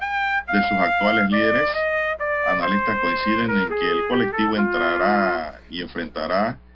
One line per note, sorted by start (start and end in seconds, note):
0.00 0.43 G5
0.47 1.31 F5
1.31 1.73 D5
1.73 2.16 D#5
2.19 2.61 D5
2.61 3.47 C5
3.47 3.69 A#4
3.70 4.11 G#4
4.11 4.32 G4
4.32 4.54 A4
4.57 5.43 F4